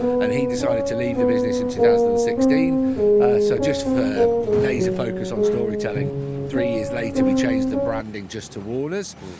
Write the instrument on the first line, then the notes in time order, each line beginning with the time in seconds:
tuba
0.00 B3
0.60 C#4
1.15 B3
1.77 A#3
2.36 C4
2.96 G#3
3.58 C#4
3.84 C4
4.16 A#3
4.45 G#3
4.77 F#3
5.35 G#3
5.94 C#3
6.54 C#4
7.15 C4
7.73 C#4